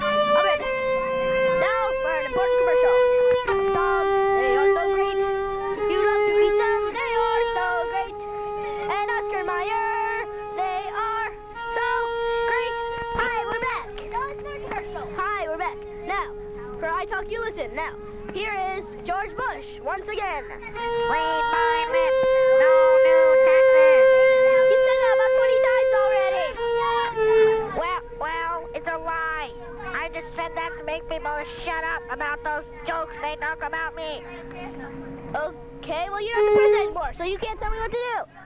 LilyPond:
\new Staff \with { instrumentName = "violin" } { \time 4/4 \tempo 4 = 52 d''8 c''4. b'4 g'4~ | g'4 gis'4 ais'4 gis'4~ | gis'2 ais'2 | gis'1~ |
gis'2 ais'4 c''4~ | c''2. ais'8 a'8 | ais'1~ | ais'2.~ ais'8 gis'8 | }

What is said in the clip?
I'll be right back. Now for an important commercial. Hot dogs, they are so great. You love to eat them, they are so great. And Oscar Mayer, they are so great. Hi, we're back. No, it's no commercial. Hi, we're back. Now, for I Talk You Listen. Now, here is George Bush once again. Read my lips, no new taxes. You said that about 20 times already. Well, well, it's a lie. I just said that to make people shut up about those jokes they talk about me. Okay, well, you're not the president anymore, so you can't tell me what to do.